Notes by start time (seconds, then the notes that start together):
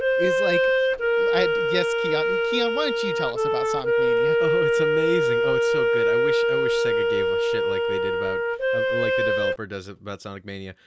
0.00 C5
0.99 A#4
3.34 A4
3.83 A#4
8.59 C5